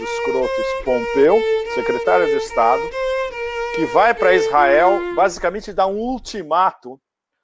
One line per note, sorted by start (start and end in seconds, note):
0.00 0.41 A#4
0.42 0.83 C5
0.86 1.27 A#4
1.28 1.65 A4
1.65 2.05 A#4
2.05 2.46 A4
2.49 2.91 A#4
2.91 3.30 C5
3.30 4.13 A#4
4.17 4.56 A4
4.56 5.39 F4